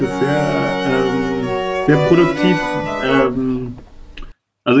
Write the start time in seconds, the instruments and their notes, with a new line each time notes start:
0.00 bassoon F#3, saxophone C#4, viola A#4, violin F#5
1.41 saxophone F#4, violin C#5
1.88 bassoon B3, viola B4, violin D5
2.12 bassoon C#4, saxophone E4, violin E5
2.34 bassoon D4, saxophone D4, violin F#5
2.59 bassoon B3
2.85 bassoon G#3, violin E5
3.05 bassoon A#3, saxophone C#4, viola C#5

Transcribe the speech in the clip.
ist sehr, ähm, sehr produktiv. Ähm, also